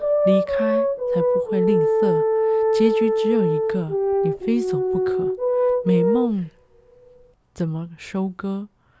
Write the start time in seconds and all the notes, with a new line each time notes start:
0.00 D5
0.46 C#5
0.98 B4
1.45 A4
3.88 G4
4.40 F#4
5.38 B4
5.84 A#4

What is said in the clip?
离开才不会吝啬。结局只有一个，你非走不可。美梦怎么收割？